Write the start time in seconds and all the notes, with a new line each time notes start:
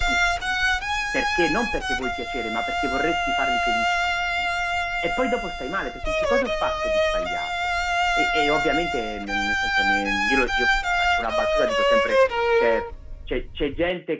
0.00 F5
0.41 F#5
0.81 G#5
1.80 F#5
2.02 F5
6.04 D#5
6.24 C#5
6.45 D#5
7.25 F5
9.26 G5
10.05 G#5
10.47 G5
10.83 F5
11.29 D#5
11.68 C#5
12.08 C5
12.29 A#4